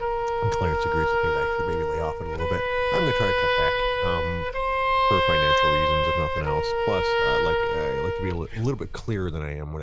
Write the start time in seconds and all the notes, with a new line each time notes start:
0.00 A#4
2.38 B4
4.53 C5
6.45 A#4